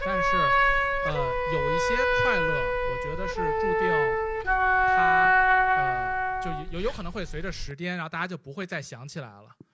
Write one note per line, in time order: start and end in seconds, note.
0.00 1.11 C#5
1.13 3.35 B4
3.35 4.44 A4
4.44 6.66 F#4